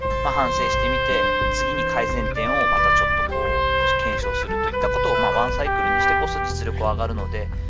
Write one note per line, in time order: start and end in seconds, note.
0.00 2.34 C5
2.34 3.28 D5
3.30 4.21 C5
4.21 4.45 B4
4.47 4.70 A4
4.72 5.64 B4
5.64 6.58 G4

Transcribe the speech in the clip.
まあ、反省してみて次に改善点をまたちょっとこう検証するといったことを、まあ、ワンサイクルにしてこそ実力は上がるので